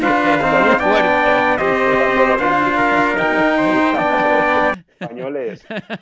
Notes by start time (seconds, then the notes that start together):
0.00 D4 F4 B4 F5
0.40 C4 D#4 C5
0.79 B3 D4 D5 G5
1.57 C4 G4 C5 D#5
2.38 D4 F4 F5
2.76 A#4
3.14 D#4 G5
3.57 C5
3.94 B3 D4 D5